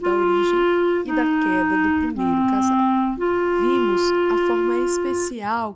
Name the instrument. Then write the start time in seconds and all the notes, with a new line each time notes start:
clarinet
0.00 F4
1.05 D#4
2.13 C4
3.17 F4